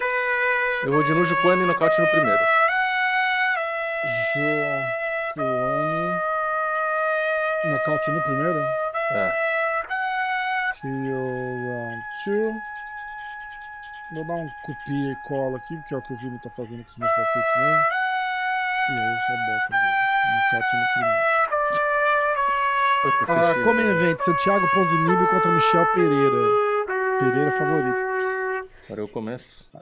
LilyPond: \new Staff \with { instrumentName = "trumpet" } { \time 4/4 \tempo 4 = 67 b'4 cis''4 dis''8 e''8 fis''4 | e''2 dis''2~ | dis''2 e''4 fis''4 | gis''1~ |
gis''2. e''4 | fis''2 g''4 fis''8 e''8 | d''4 cis''4 b'4 cis''4 | a'4 gis'4 fis'2 | }